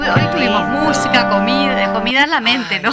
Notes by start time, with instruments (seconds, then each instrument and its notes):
0.00 bassoon G2, clarinet A#3, oboe D4, flute G4
1.08 bassoon G3